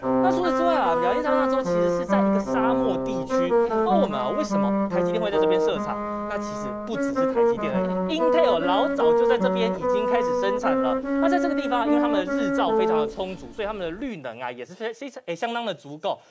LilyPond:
\new Staff \with { instrumentName = "bassoon" } { \time 4/4 \tempo 4 = 147 c4 c'4 b4 c'4 | f4 g4 c2 | c'8 ais8 a8 g8 gis4 g4 | f4 dis4 gis2~ |
gis4 cis'8 c'8 ais8 gis8 fis4 | b4 cis'4 ais4 fis4 | b2 c'4 cis'4~ | cis'4 d'4 cis'4 a4 | }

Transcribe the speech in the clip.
那除此之外啊，亚利桑那州其实是在一个沙漠地区。那我们啊，为什么台积电会在这边设厂？那其实不只是台积电而已，Intel 老早就在这边已经开始生产了。那在这个地方，啊因为他们的日照非常的充足，所以他们的绿能啊也是非非常诶相当的足够。